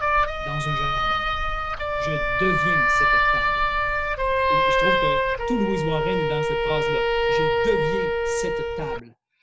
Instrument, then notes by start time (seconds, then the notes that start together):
oboe
0.00 D5
0.26 D#5
1.78 D5
4.17 C5
5.38 A#4